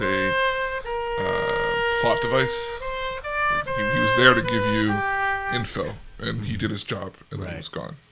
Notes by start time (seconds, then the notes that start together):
0.00 C5
0.84 A#4
2.80 C5
3.23 D5
3.66 C5
4.43 B4
4.87 G4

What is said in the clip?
a uh, plot device. He, he was there to give you info, and he did his job, and then he was gone.